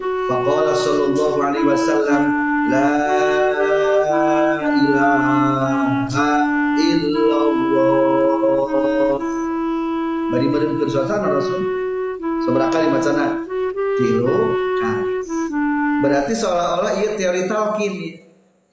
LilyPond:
\new Staff \with { instrumentName = "clarinet" } { \time 4/4 \tempo 4 = 118 fis'2. e'4 | d'2 fis'4 g'4 | e'4 d'2 cis'4 | d'2 e'2~ |
e'4 dis'4 e'2~ | e'2 fis'2 | e'2~ e'8 fis'8 g'4 | fis'2 e'8 d'4. | }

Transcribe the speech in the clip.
faqala sallallahu alaihi wasallam la ilaha illallah bari meureun suasana Rasul. Seberapa kali macana tilu kali berarti seolah-olah ia teori talqin